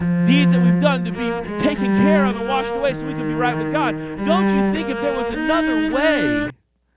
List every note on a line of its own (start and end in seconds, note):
0.00 1.14 F3
1.14 1.43 A#3
1.47 1.75 G#3
1.76 2.31 G3
2.31 2.88 A#3
2.88 4.17 D#3
4.17 4.75 G3
4.77 5.34 A#3
5.34 5.91 D#4
5.91 6.49 D4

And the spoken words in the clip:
deeds that we've done to be taken care of and washed away so we could be right with God. Don't you think if there was another way